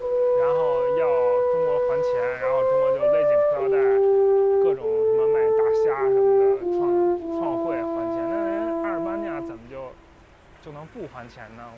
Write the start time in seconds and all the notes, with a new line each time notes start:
0.00 B4
2.40 C5
2.99 D5
3.57 G4
4.81 A4
5.97 G4
6.60 F4
7.19 E4